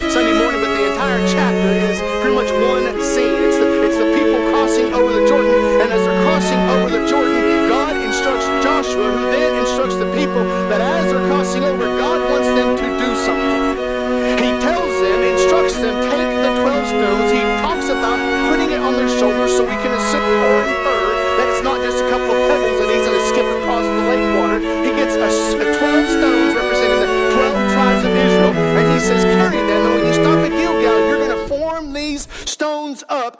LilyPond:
<<
  \new Staff \with { instrumentName = "violin" } { \time 4/4 \tempo 4 = 61 e''4 dis''2 cis''4~ | cis''4 b'4 cis''8 dis''8 e''4 | fis''8 e''8 dis''4 cis''2 | dis''4 e''4 dis''4 cis''4 |
dis''4 f''4 fis''4 dis''4 | e''2 dis''2 | e''4 cis''4 fis''2 | e''8 d''8 e''4 d''4 cis''4 | }
  \new Staff \with { instrumentName = "violin" } { \time 4/4 dis''8 cis''4. c''4 gis'4 | a'4 b'4 a'4 gis'4 | fis'1~ | fis'1~ |
fis'4 gis'4 fis'2 | b'4 cis''4 b'2~ | b'4 a'2 d''8 cis''8 | b'8 a'8 gis'8 a'8 b'8 gis'8 a'4 | }
  \new Staff \with { instrumentName = "viola" } { \time 4/4 e'8 gis'8 a'4 gis'8 fis'8 e'4~ | e'2 a4 e'4 | cis'4 b4 ais2 | b4 cis'4 b4 fis4 |
b2 cis'4 b8. fis'16 | gis'4 fis'2. | e'2 d'8 e'8 fis'4 | b2 e'2 | }
  \new Staff \with { instrumentName = "cello" } { \time 4/4 cis'4 fis4 gis4 cis'4 | a4 gis4 fis4 cis'4 | ais4 b4 fis2 | b4 ais4 b4 ais4 |
b4 gis4 ais4 b4 | gis4 ais4 b4 a4 | gis4 a4 d'8 cis'8 b8 a8 | g8 fis8 e8 fis8 gis8 e8 a4 | }
>>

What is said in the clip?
Sunday morning, but the entire chapter is pretty much one scene. It's the, it's the people crossing over the Jordan, and as they're crossing over the Jordan, God instructs Joshua, who then instructs the people that as they're crossing over, God wants them to do something. He tells them, instructs them, take the 12 stones. He talks about putting it on their shoulders so we can assume or infer that it's not just a couple of pebbles that he's going to skip across the lake water. He gets a, a 12 stones representing the 12 tribes of Israel, and he says, Carry them, and when you stop at Gilgal, you're going to form these stones up